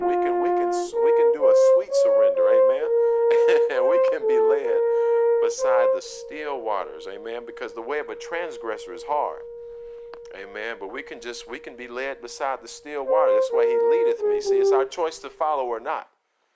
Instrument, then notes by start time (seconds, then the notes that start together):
horn
0.00 F4
0.92 A#4
1.39 C5
1.88 C#5
2.34 C5
2.79 A#4
3.71 C5
4.20 A4
4.62 A#4
5.58 C5
6.01 A#4
13.05 C5
13.50 A#4
14.19 G#4
14.44 G4